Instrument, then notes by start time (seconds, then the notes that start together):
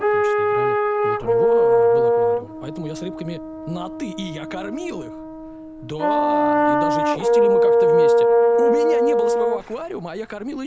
trombone
0.00 G#4
1.24 A#3
2.41 D#4
5.98 D4
7.20 A#3